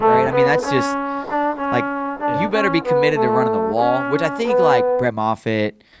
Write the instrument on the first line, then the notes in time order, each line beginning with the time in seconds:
trombone
0.00 A3
0.31 B3
0.63 C#4
1.30 D4
1.56 C#4
2.19 D4
2.52 C#4
2.84 B3
3.13 A3
3.80 C#4
4.46 B3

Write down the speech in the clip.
Right? I mean that's just like Yeah. you better be committed to running the wall, which I think like Brett Moffitt,